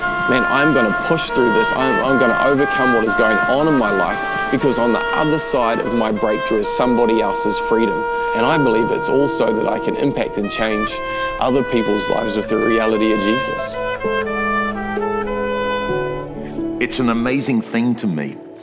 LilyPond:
\new Staff \with { instrumentName = "oboe" } { \time 4/4 \tempo 4 = 118 f'2~ f'8 ais'4 a'8 | f'4 g'4 f'4 dis'8 f'8 | g'4 ais'2 a'8 b'8 | c''4 ais'2.~ |
ais'1~ | ais'8 dis''8 d''8 c''4 b'4.~ | b'8 d''4 c''4. b'8 c''8 | d''4 g'8 a'8 b'2 | }